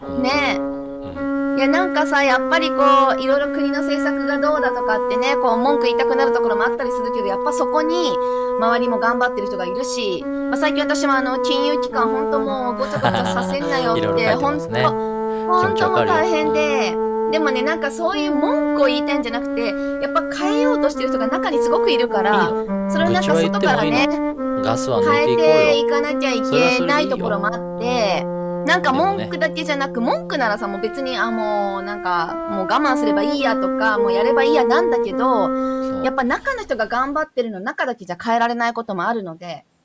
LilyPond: \new Staff \with { instrumentName = "bassoon" } { \time 4/4 \tempo 4 = 53 cis4 cis'4 c'4 cis'4 | b4 ais4 b2~ | b4 cis'4 b8 a8 gis8 fis8 | e4 a2. |
d'4 cis'4 d'8 c'8 ais8 a8 | g4 d'8 c'8 ais4 c'4 | f2. f'4~ | f'8 e'8 d'8 c'8 ais4 c'4 | }